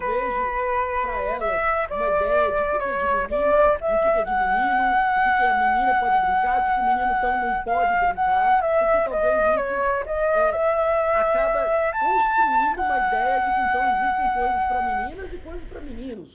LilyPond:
\new Staff \with { instrumentName = "flute" } { \time 4/4 \tempo 4 = 127 b'2. e''4 | d''2 cis''4 d''4 | e''4 fis''2.~ | fis''1~ |
fis''16 f''4 fis''4 e''4 dis''8.~ | dis''16 cis''4 dis''4 e''4.~ e''16~ | e''4~ e''16 a''4.~ a''16 fis''4~ | fis''1 | }